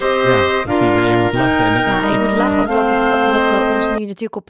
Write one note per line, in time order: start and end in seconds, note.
0.00 0.65 C4
0.00 0.64 G4
0.00 0.66 C5
0.00 0.66 D#5
0.66 1.32 D4
0.66 1.32 F4
0.66 2.68 A#4
0.66 1.32 F5
1.32 2.32 D#4
1.32 2.00 D#4
1.32 2.00 G5
2.00 2.66 G3
2.00 2.66 D#5
2.34 2.67 D4
2.66 3.98 A3
2.66 3.98 C4
2.66 3.98 C5
2.66 3.32 F5
3.35 3.98 D#5